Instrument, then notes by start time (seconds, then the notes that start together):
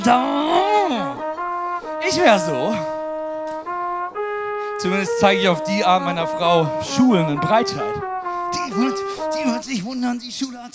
trombone
0.00 E4
0.50 D#4
0.93 C#4
1.18 D#4
1.36 F4
1.83 D#4
3.65 F4
4.15 G#4
5.05 A#4
5.51 D#4
5.95 C#4
6.19 D#4
6.43 F4
6.63 D#4
6.87 C#4
7.08 D#4
7.36 F4
7.55 G4
7.78 G#4
8.01 F#4
8.24 F4
8.71 G4
9.18 D#4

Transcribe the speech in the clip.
da. Ich wäre so. Zumindest zeige ich auf die Art meiner Frau Schulen in Breitscheid. Die wird, die wird sich wundern, die Schule hat